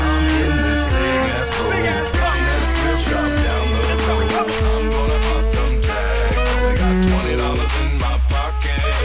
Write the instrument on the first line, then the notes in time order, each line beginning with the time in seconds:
cello
0.00 D#4
0.45 D4
0.90 C4
1.30 A#3
2.13 F4
2.59 E4
3.05 D4
3.47 A3
5.93 A#3
6.33 B3
6.78 F#3
7.19 B2